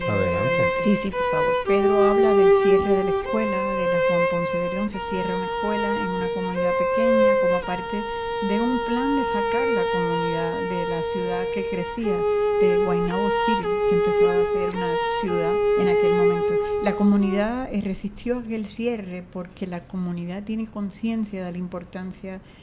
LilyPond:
\new Staff \with { instrumentName = "violin" } { \time 4/4 \tempo 4 = 110 c''2 b'4 g'4~ | g'2 c''2~ | c''4 ais'2. | c''2 ais'2~ |
ais'1~ | ais'2 gis'2 | ais'4 gis'2 ais'4 | gis'2.~ gis'8 fis'8 | }